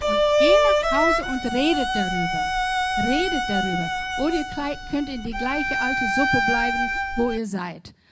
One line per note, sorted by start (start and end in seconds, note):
0.01 0.83 D5
0.83 1.22 E5
1.22 5.26 F#5
5.32 7.38 G5